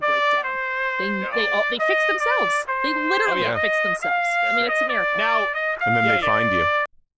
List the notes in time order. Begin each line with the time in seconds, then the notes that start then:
0.01 D5
0.43 C5
1.31 D5
1.78 D#5
2.19 D5
2.67 C5
3.53 D#5
4.01 F5
4.68 D#5
4.88 D5
5.54 D#5
5.80 F5
6.21 D5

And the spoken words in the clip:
break down. They No. they all they fix themselves. They literally oh, yeah. fix themselves. They're I mean, great. it's a miracle. Now, And then Yeah, they yeah. find you.